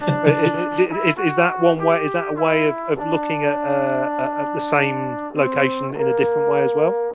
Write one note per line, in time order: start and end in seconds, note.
0.00 0.89 D4
0.90 1.16 E4
1.16 1.76 F#4
1.79 2.36 G4
2.36 2.95 E4
2.98 5.34 D4
5.34 5.94 C4
5.95 7.14 A#3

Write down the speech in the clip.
is, is that one way? Is that a way of, of looking at, uh, at the same location in a different way as well?